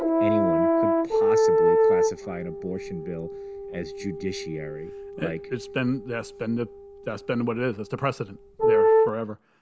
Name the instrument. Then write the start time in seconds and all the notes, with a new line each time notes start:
horn
0.00 E4
1.10 A4
2.13 G4
8.59 A4